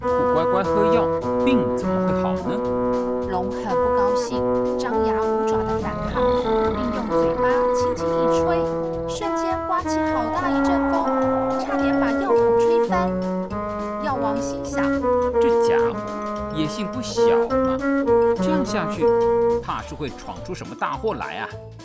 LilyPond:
\new Staff \with { instrumentName = "bassoon" } { \time 4/4 \tempo 4 = 98 b4 e4 b,4 fis4 | b,2 b4 b,4 | a4. gis8 b8 a8 gis8 e8 | b4 e2 e'4 |
dis'4 cis'4 c'4 cis'4 | ais4 fis4 gis4 cis4 | cis'8 b8 ais4 gis2 | ais8 c'8 cis'8 ais8 fis8 gis8 ais4 | }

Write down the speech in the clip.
不乖乖喝药，病怎么会好呢？”龙很不高兴，张牙舞爪的反抗，并用嘴巴轻轻一吹。瞬间刮起好大一阵风，差点把药桶吹翻。药王心想：这家伙野性不小嘛，这样下去，怕是会闯出什么大祸来啊！